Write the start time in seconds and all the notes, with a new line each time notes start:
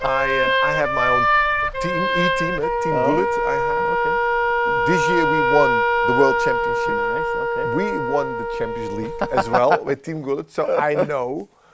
0.00 C5
0.83 D5
1.73 C5
2.61 A#4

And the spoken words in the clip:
I uh, I have my own team, E team, uh, Team Oh. Gullit. I have. Okay. This year we won the World Championship. Nice. Okay. We won the Champions League as well with Team Gullit, so I know